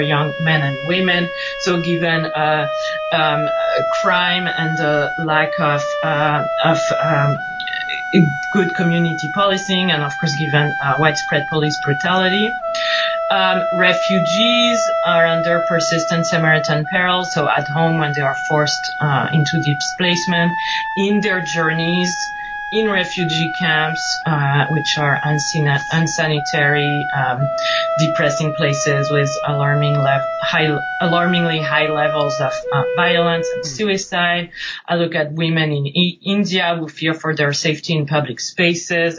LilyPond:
\new Staff \with { instrumentName = "clarinet" } { \time 4/4 \tempo 4 = 57 cis''2 dis''4 e''4 | fis''4 d''4 e''4 fis''4~ | fis''4 g''2 fis''4 | e''1 |
fis''2. a''4 | gis''2 fis''4 gis''4~ | gis''4 fis''4 e''4 dis''4 | e''4 fis''4 dis''4 b'4 | }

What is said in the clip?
young men and women. So given uh, um, crime and the lack of uh, of um, good community policing, and of course given uh, widespread police brutality. Um, refugees are under persistent Samaritan peril, so at home when they are forced uh, into displacement, in their journeys in refugee camps, uh, which are unsanitary, um, depressing places with alarming high, alarmingly high levels of uh, violence and hmm. suicide. I look at women in e- India who fear for their safety in public spaces